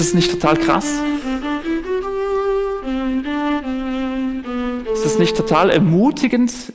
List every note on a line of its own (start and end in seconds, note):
0.00 0.40 F4
0.44 0.81 E4
0.81 1.21 D4
1.22 1.42 C4
1.42 1.62 D4
1.63 1.83 E4
1.84 2.02 F#4
2.02 2.82 G4
2.82 3.22 C4
3.24 3.62 D4
3.62 4.43 C4
4.44 4.84 B3
4.85 5.66 A3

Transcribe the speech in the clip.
das nicht total krass? Ist das nicht total ermutigend